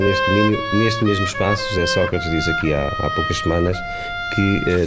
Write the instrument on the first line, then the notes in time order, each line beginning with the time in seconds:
oboe
0.00 C5
0.51 C#5
1.04 D#5
1.33 C#5
1.57 C5
2.12 F5
2.64 D#5
3.72 F5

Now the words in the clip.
neste domínio. Neste mesmo espaço, José Sócrates disse aqui há, há poucas semanas que uh,